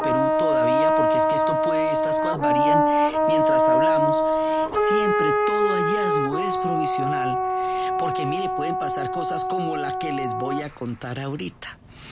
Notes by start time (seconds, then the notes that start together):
0.00 D#4
2.39 D4
3.12 D#4
4.74 G#4
6.31 F#4